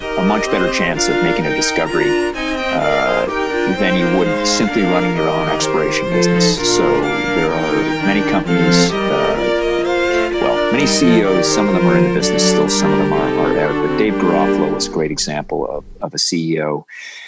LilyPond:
<<
  \new Staff \with { instrumentName = "violin" } { \time 4/4 \tempo 4 = 128 dis''2 f''4 g''4 | ais''4 gis''8 g''8 f''4 g''4~ | g''4 f''2 dis''4 | c''2 ais'4 f''4 |
g''2 f''4 dis''4 | d''8 dis''8 f''4 d''4 dis''4 | d''8 c''4. d''4 ais'4 | a'2 g'2 | }
  \new Staff \with { instrumentName = "violin" } { \time 4/4 ais'4 c''4 ais'2~ | ais'4 dis''4 d''8 c''8 ais'4 | c''2 ais'2~ | ais'4 a'4 f'4 ais'4~ |
ais'2 a'4 ais'4~ | ais'4 c''4 ais'4. a'8 | ais'2 a'4 g'4~ | g'4 fis'4 d'2 | }
  \new Staff \with { instrumentName = "viola" } { \time 4/4 g'2 f'4 dis'4 | f'4 dis'8 c'8 ais'8 gis'8 g'8 f'8 | dis'2 d'4 g'4~ | g'4 f'8 dis'8 d'2 |
dis'4 d'4 c'4 g'4 | f'2. dis'8 f'8 | g'4 f'4 d'2 | dis'4 d'8 c'8 ais2 | }
  \new Staff \with { instrumentName = "cello" } { \time 4/4 dis'8 d'8 c'4 d'4 dis'4 | d'4 c'4 ais4 dis'8 d'8 | c'8 ais8 gis4 ais4 dis4~ | dis4 f4 ais,4 ais4 |
dis2 f4 g8 a8 | ais4. a8 ais8 d'8 g8 f8 | dis4 f4 fis4 g4 | c4 d4 g2 | }
>>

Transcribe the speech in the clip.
a much better chance of making a discovery than you would simply running your own exploration business. So there are many companies uh, well, many CEOs, some of them are in the business still, some of them are, are out. But Dave Garofalo was a great example of, of a CEO